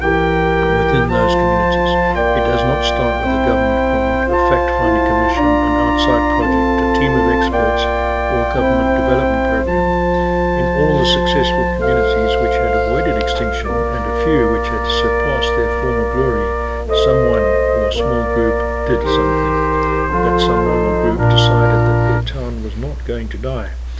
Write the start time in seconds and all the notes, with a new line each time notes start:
0.00 E3 G4 A#4 G5
1.08 F3 F4 C5 A5
2.14 A#3 D5 G5
3.22 C4 E4 C5
4.27 F4 A5
4.81 E4
5.35 D4 D5 A#5
6.42 C4 A4 A5
7.50 A#3 D5 G5
8.57 C4 E4 C5
9.65 F3 F4 A5
11.77 A3 F5
13.64 A#3 A#4 D5
16.85 A3 C5 D#5
17.94 A#3 A#4 D5
19.01 D#3 G4 C5
20.09 F3 F4 A4
20.64 D#4
21.15 A#2 D4 F4 A#4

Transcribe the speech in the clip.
within those communities. It does not start with a government grant, a fact-finding commission, an outside project, a team of experts, or a government development program. In all the successful communities which had avoided extinction and a few which had surpassed their former glory, someone or a small group did something. That someone or group decided that their town was not going to die.